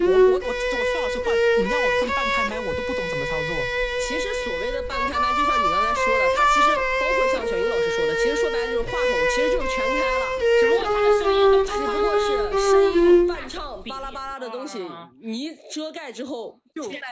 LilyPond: \new Staff \with { instrumentName = "viola" } { \time 4/4 \tempo 4 = 144 fis'4 b'2 ais'4 | b'4 cis''4 b'2~ | b'2.~ b'8. cis''16~ | cis''16 d''2 c''4 d''8.~ |
d''16 c''4. ais'2~ ais'16~ | ais'4~ ais'16 b'4.~ b'16 c''4~ | c''4 ais'4 gis'4 g'4 | gis'2 g'4 f'4 | }